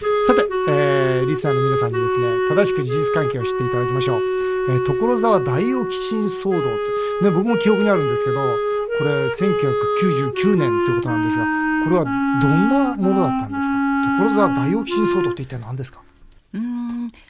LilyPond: \new Staff \with { instrumentName = "clarinet" } { \time 4/4 \tempo 4 = 125 gis'4 fis'2 gis'4 | fis'2 gis'4 fis'4~ | fis'1~ | fis'4. gis'2 ais'8~ |
ais'8 gis'2 ais'4 gis'8~ | gis'4. fis'8 f'4 dis'4~ | dis'4 cis'2 c'4 | cis'2. f'4 | }